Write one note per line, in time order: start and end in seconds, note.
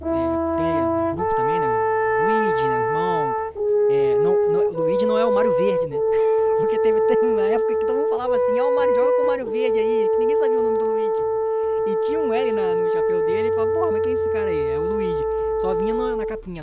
0.01 1.17 E4
1.17 3.52 A4
3.55 4.73 G#4
4.73 5.90 B4
5.90 8.22 A4
8.22 9.40 B4
9.42 16.45 A4